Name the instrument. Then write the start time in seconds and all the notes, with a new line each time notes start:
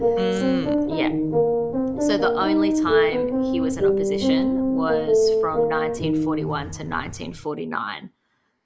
tuba
0.00 A#3
0.40 C4
0.65 D4
0.89 D#4
1.09 D#3
1.32 A#3
1.72 C4
1.97 D4
2.19 A#3
2.41 D#4
2.88 A3
3.11 B3
3.31 C4
3.79 G3
4.21 C4
4.87 A#3
5.06 A3
5.54 A#3
6.00 D#3